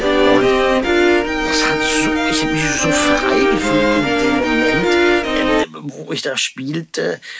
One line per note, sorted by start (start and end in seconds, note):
0.00 0.41 B3
0.00 0.43 D4
0.00 0.81 G4
0.00 0.41 D5
0.41 0.82 C4
0.41 0.84 C4
0.41 0.82 D#5
0.81 1.24 D4
0.81 1.23 F4
0.81 2.76 A#4
0.81 1.24 F5
1.23 2.77 D#4
1.23 2.58 D#4
1.23 2.15 G5
2.15 2.35 F5
2.36 3.59 G5
2.58 2.78 D4
2.77 2.98 C4
2.77 3.19 D4
2.77 3.18 D5
3.01 3.21 B3
3.19 3.40 C4
3.19 4.01 D#4
3.19 3.62 G4
3.40 3.61 A#3
3.59 4.03 G#3
3.59 4.01 C5
3.59 4.41 F5
4.01 4.42 A#3
4.01 4.42 D4
4.01 5.45 A#4
4.42 4.84 D#4
4.42 4.80 D#4
4.42 4.83 G5
4.80 5.21 F4
4.80 5.23 F5
4.86 5.24 D4
5.23 5.64 C4
5.23 5.64 D#4
5.23 5.64 D#5
5.47 5.64 A4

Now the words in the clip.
und das hat so, ich habe mich so frei gefühlt in dem Moment, ähm, wo ich da spielte